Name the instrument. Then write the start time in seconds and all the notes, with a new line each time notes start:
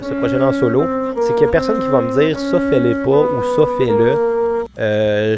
bassoon
0.00 C#4
0.77 C4
1.14 A#3
1.53 C4
2.31 C#4
3.10 B3
3.86 A#3